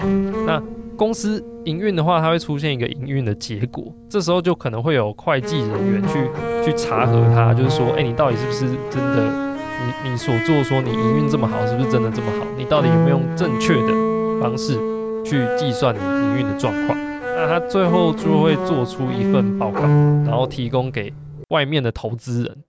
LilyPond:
\new Staff \with { instrumentName = "double bass" } { \time 4/4 \tempo 4 = 94 g8 a8 ais2.~ | ais1~ | ais8 gis8 g8 dis8 ais4 ais,4 | dis4 gis4 cis'4 dis'4 |
e'4 a4 b8 a8 gis4 | e4 a2. | b4 cis'4 d'4 b4 | a8 g8 fis4 g4 d4 | }